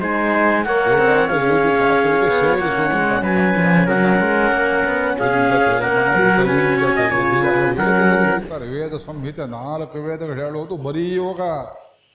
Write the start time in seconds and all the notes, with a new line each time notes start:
0.00 G#3 D#4 C5 G#5
0.64 A#3 A#4 C#5 F#5
0.97 C4
1.27 C#4 G#4 F5
2.27 B3
2.58 A#3 C#4 F#5
2.92 G#3
3.22 F#3 B4 G#5
3.56 F3
3.85 F#3 A#4 F#5
4.20 G#3
4.51 A#3
4.85 B3
5.18 C#4 G#4 F5
5.80 A#3 A#4 F#5
6.14 F#3 F#4
6.44 C#4 B4 G#5
6.78 C#5
6.96 D#5
7.10 C#3 F4 C#5
7.43 B4
7.76 F#3 C#4 A#4 F#5